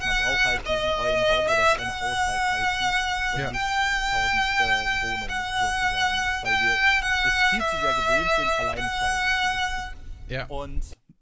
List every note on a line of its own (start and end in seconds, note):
0.00 0.58 F#5
0.65 1.48 D#5
1.48 1.77 E5
1.78 3.53 F#5
3.53 5.27 G5
5.29 6.44 F#5
6.44 7.01 G5
7.01 7.59 F#5
7.59 8.76 E5
8.76 9.93 F#5